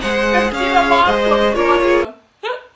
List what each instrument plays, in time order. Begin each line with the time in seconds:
0.00 cello G#3, viola G#4, violin C5 F#5
0.51 cello C#4, violin C#5 F5
1.05 cello G#3, violin C5 D#5
1.54 cello A#3, viola F4, violin A#4 C#5
1.82 violin G#4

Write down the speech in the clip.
Картина маслом просто.